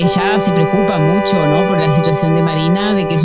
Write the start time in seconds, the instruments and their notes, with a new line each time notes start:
0.00 tuba G3, saxophone G4, violin B4 D5